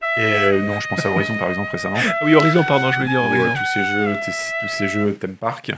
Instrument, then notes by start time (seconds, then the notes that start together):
trumpet
0.01 E5
0.51 D#5
2.05 E5
2.54 F#5
3.06 G#5
3.55 F#5
4.05 E5